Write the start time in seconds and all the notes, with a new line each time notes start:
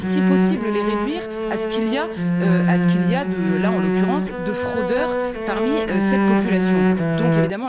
0.01 F#3
0.56 G#3
1.09 A3
2.16 F3
3.19 F#3
4.30 B3
5.34 A3
5.90 G3
6.43 F#3
6.98 E3